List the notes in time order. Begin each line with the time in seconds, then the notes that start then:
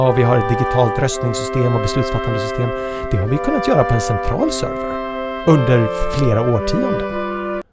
0.00 B3 G4 D5 G5
1.08 C4 C5 E5
3.26 B3 D5 F5
4.37 C4 C5 E5
5.44 F3 A4 D5
6.52 G3 G4 B4
7.10 F4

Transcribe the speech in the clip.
och vi har ett digitalt röstningssystem och beslutsfattande system. Det har vi kunnat göra på en central server under flera årtionden.